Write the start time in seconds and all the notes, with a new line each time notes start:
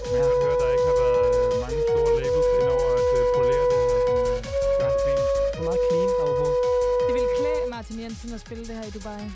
0.00 B4
1.68 A#4
2.21 B4
4.44 C#5
5.56 B4